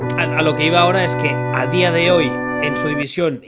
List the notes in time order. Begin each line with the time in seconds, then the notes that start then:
0.00 B2 D4 F#4 B4
2.03 B3 D5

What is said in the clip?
a, a lo que iba ahora es que a día de hoy en su división